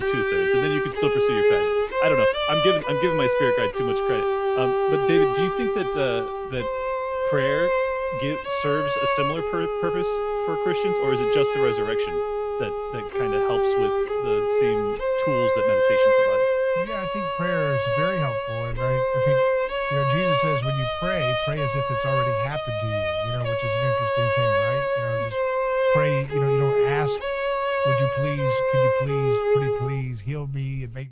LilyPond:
\new Staff \with { instrumentName = "violin" } { \time 4/4 \tempo 4 = 64 g'4 gis'4 c''8 d''8 b'4 | g'2. c''4~ | c''4 cis''4 gis'2~ | gis'2 g'4 gis'4 |
c''2 cis''2 | c''4 cis''4 dis''4 cis''4 | dis''4 cis''2 c''4 | gis'4 cis''4~ cis''16 c''8. gis'4 | }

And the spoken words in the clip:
two thirds, and then you can still pursue your passion. I don't know. I'm giving I'm giving my spirit guide too much credit. Um, but David, do you think that uh, that prayer give, serves a similar pur- purpose for Christians, or is it just the resurrection that that kind of helps with the same tools that meditation provides? Yeah, I think prayer is very helpful, and I, I think you know jesus says when you pray pray as if it's already happened to you you know which is an interesting thing right you know just pray, you know, you don't ask, would you please, can you please, pretty please heal me and make